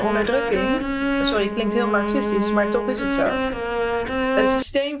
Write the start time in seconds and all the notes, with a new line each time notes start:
0.00 G#3
0.25 A#3
0.55 C4
0.81 C#4
1.35 G#3
2.98 C#4
3.29 C4
3.52 A#3
4.08 C4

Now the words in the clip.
onderdrukking. Sorry, klinkt heel marxistisch, maar toch is het zo. Het systeem